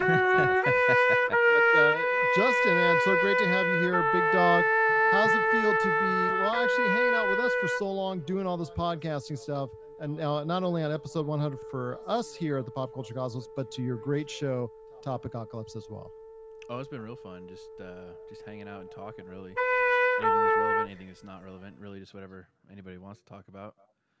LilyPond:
\new Staff \with { instrumentName = "trumpet" } { \time 4/4 \tempo 4 = 92 fis'4 b'4 ais'4 b'4~ | b'2 a'2~ | a'2 b'2 | a'1~ |
a'1~ | a'1~ | a'1~ | a'2 b'4 a'4 | }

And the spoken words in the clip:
That's all I'll say. but uh, Justin, man, so great to have you here, big dog. How's it feel to be, well, actually hanging out with us for so long, doing all this podcasting stuff? And now, not only on episode 100 for us here at the Pop Culture Cosmos, but to your great show, Topic Apocalypse, as well. Oh, it's been real fun. Just uh, just hanging out and talking. Really, anything that's relevant, anything that's not relevant. Really, just whatever anybody wants to talk about.